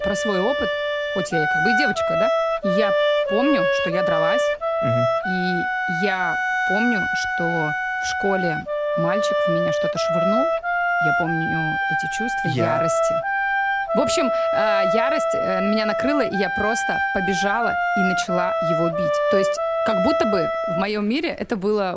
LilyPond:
\new Staff \with { instrumentName = "clarinet" } { \time 4/4 \tempo 4 = 92 d''2 fis''4 e''4 | d''4 cis''4 d''4 e''4 | fis''1~ | fis''4~ fis''16 d''2 e''8.~ |
e''16 f''4 g''2 e''8.~ | e''16 g''4 e''2~ e''8.~ | e''4 g''2 f''4 | e''4 d''4 e''2 | }